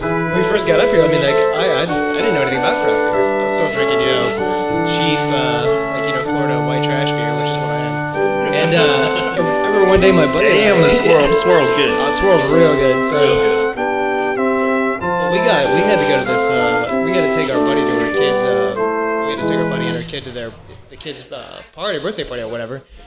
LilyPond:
<<
  \new Staff \with { instrumentName = "trumpet" } { \time 4/4 \tempo 4 = 96 b'4 e''2 fis''4~ | fis''4 e''2 fis''4~ | fis''4 e''4 fis''2~ | fis''4 g''4 fis''4 d''4 |
e''2 c''4 d''4 | e''4 fis''4 g''4 e''4 | a''4 g''4 f''4 e''4 | d''2 c''4 b'4 | }
  \new Staff \with { instrumentName = "horn" } { \time 4/4 gis'8 a'8 b'4 c''8 b'8 a'4 | b'2 a'2~ | a'1~ | a'4 b'4 a'4 g'4~ |
g'8 a'8 b'4 a'4. g'8~ | g'4 a'4 g'2 | c''4 b'4 a'4 g'4 | fis'4 g'4 e'2 | }
  \new Staff \with { instrumentName = "trombone" } { \time 4/4 e'2 a'8 g'8 fis'8 e'8 | d'2 cis'4 d'4~ | d'4 cis'4 d'2~ | d'2 c'4 d'4 |
c'4 b4 e'4 d'4 | c'2 d'4 c'4 | f'8 e'8 d'4 c'8 d'8 e'4 | a4 b4 a4 gis4 | }
  \new Staff \with { instrumentName = "tuba" } { \time 4/4 e8 fis8 gis8 e8 a4 d'8 cis'8 | b8 a8 g4 a8 g8 fis8 e8 | d4 a4 d2~ | d4 g4 a4 b4 |
c'4 gis4 a4 b4 | c'4 a4 b4 c'4 | f4 g4 a8 b8 c'4 | d'4 g4 a4 e4 | }
>>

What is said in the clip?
When we first got up here, I mean, like I, I I didn't know anything about craft beer. I was still drinking, you know, cheap, uh, like you know, Florida white trash beer, which is what I am. And, uh, and I remember one day my buddy, and Damn, I- the swirl swirl's good. Uh, swirl's real good. So Real good. It's dessert. But we got we had to go to this. Uh, we had to take our buddy to her kids. Uh, we had to take our buddy and her kid to their the kids' uh, party, birthday party or whatever.